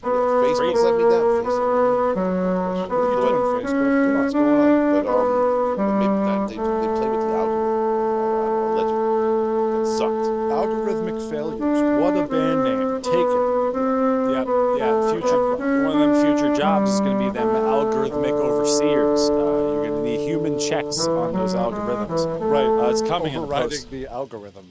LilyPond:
\new Staff \with { instrumentName = "bassoon" } { \time 4/4 \tempo 4 = 83 b4 ais4 b4 fis4 | b4 cis'4 d'4 b4 | g4 a2.~ | a1 |
d'4 c'4 b4 c'4 | b8 a8 b8 cis'8 d'4 g4 | a4 d2.~ | d4 e8 fis8 gis8 e8 a4 | }